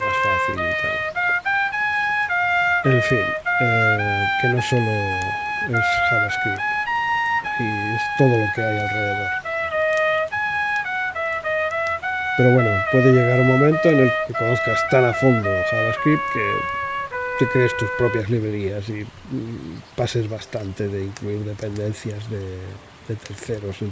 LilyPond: \new Staff \with { instrumentName = "trumpet" } { \time 4/4 \tempo 4 = 105 c''4 dis''4 f''8 g''8 gis''4 | f''4 dis''4 f''4 g''4 | gis''2 f''4 fis''8 gis''8 | ais''4 gis''2 fis''4~ |
fis''8 e''8 dis''4 gis''4 fis''8 e''8 | dis''8 e''8 fis''4 e''8 dis''8 e''4 | dis''4 e''4 fis''8 e''8 dis''4 | cis''2 b'2 | }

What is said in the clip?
más fácil y tal. En fin, eh, que no solo es JavaScript, y es todo lo que hay alrededor. Pero bueno, puede llegar un momento en el que conozcas tan a fondo JavaScript que te crees tus propias librerías y mm, pases bastante de incluir dependencias de, terceros en